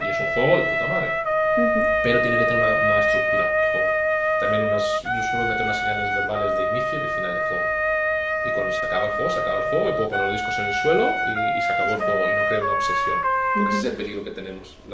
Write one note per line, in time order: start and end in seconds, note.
0.00 1.25 E5
1.25 5.04 D#5
5.04 6.30 F#5
6.33 10.11 D#5
10.11 11.35 F#5
11.35 11.98 F5
11.99 12.60 D#5
12.60 13.23 C#5
13.23 13.86 C5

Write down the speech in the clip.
Y es un juego de puta madre. Pero tiene que tener una, estructura el juego. También unas, yo suelo meter unas señales verbales de inicio y de final del juego. Y cuando se acaba el juego, se acaba el juego y puedo poner los discos en el suelo y, se acabó el juego y no creo una obsesión. Porque ese es el peligro que tenemos.